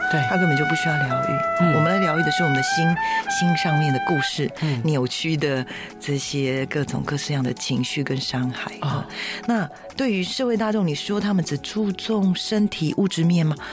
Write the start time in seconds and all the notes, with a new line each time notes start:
0.00 F#5
1.09 E5
2.16 F#5
2.67 G5
2.95 A5
3.25 G5
4.32 F#5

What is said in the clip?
对，他根本就不需要疗愈。嗯、我们来疗愈的是我们的心，心上面的故事，嗯、扭曲的这些各种各式样的情绪跟伤害啊。哦、那对于社会大众，你说他们只注重身体物质面吗？